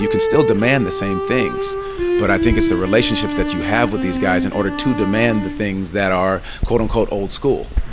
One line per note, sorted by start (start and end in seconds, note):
0.00 0.56 A4
0.60 1.97 G4
1.97 2.25 F4
2.26 2.82 E4
2.83 3.92 D4
3.92 4.48 C4
4.52 5.64 D4